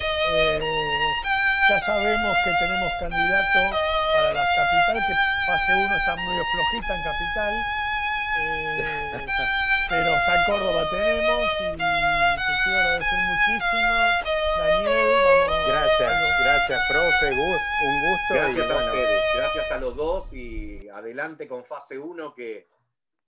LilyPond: \new Staff \with { instrumentName = "violin" } { \time 4/4 \tempo 4 = 97 dis''4 ais''4 g''4 f''4~ | f''4 g''4 dis''4 f''4 | g''2 ais''4 gis''4~ | gis''2. g''4 |
f''4 dis''2 f''4 | fis''4 gis''4 f''4 dis''4 | cis''4 dis''4 f''4 fis''4 | gis''2 dis''2 | }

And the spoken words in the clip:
Eh, ya sabemos que tenemos candidato para las capital, que fase 1 está medio flojita en capital. Eh, pero ya Córdoba tenemos y te quiero agradecer muchísimo. Daniel, vamos. Gracias, gracias, profe, Gus, un gusto. Gracias a ustedes, gracias a los dos y adelante con fase 1 que